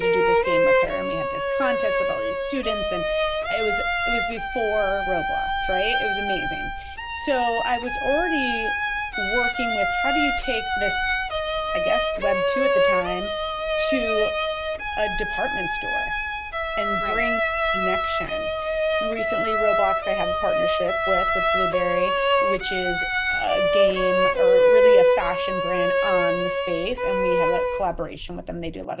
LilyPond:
\new Staff \with { instrumentName = "violin" } { \time 4/4 \tempo 4 = 69 ais'8 c''8 cis''2 dis''4 | f''4 g''2. | ais''4 gis''4. fis''8 f''4 | fis''4 dis''4 cis''4 dis''4~ |
dis''4 gis''2 e''4~ | e''4 dis''4 e''4 dis''4 | e''4 cis''4 fis''4 d''8 cis''8 | b'4 cis''2 b'4 | }